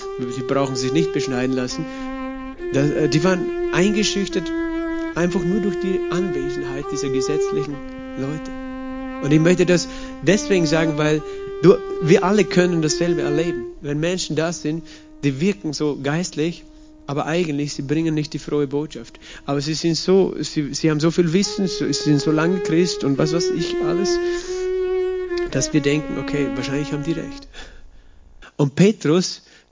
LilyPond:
\new Staff \with { instrumentName = "viola" } { \time 4/4 \tempo 4 = 70 g'2 c'4 f'4~ | f'4 e'4 f'2 | g'4 c'2. | d'4 g'2 f'4 |
dis'1~ | dis'1~ | dis'4 gis'2 fis'8 f'8~ | f'8 fis'4 f'16 dis'16 cis'2 | }